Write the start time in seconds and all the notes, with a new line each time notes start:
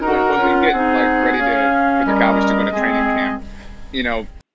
0.00 D#4 F#4 A#4 F#5
0.35 C#4 F4
0.71 C4 D#4 G#4
1.37 C#4 F5
2.05 G3 A#4 D#5
2.70 G#3 C4 G#4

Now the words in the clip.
when when we get like ready to for the Cowboys to go to training camp, you know,